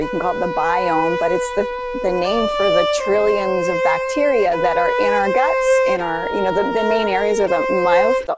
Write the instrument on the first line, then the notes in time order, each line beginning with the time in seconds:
violin
0.01 B4
2.24 D5
2.98 C5
4.52 B4
5.23 C5
6.00 A#4
7.47 C5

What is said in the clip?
you can call it the biome, but it's the, the name for the trillions of bacteria that are in our guts, in our, you know, the, the main areas are the mouth, the